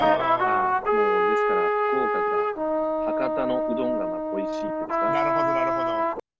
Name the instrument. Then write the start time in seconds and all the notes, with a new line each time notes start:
trombone
0.00 D#4
0.20 E4
0.39 F#4
0.85 G#4
2.55 D#4
4.89 E4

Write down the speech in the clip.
はい。もう、ですから、福岡とか、博多のうどんがまあ恋しいっていうんですか。なるほど、なるほど。